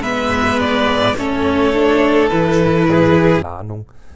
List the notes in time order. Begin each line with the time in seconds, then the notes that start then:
0.00 G#3 B3 B4 E5
0.59 D5
1.17 A3 C#4 A4 C#5
1.73 D4
2.29 E3 E4 B4
2.88 G#4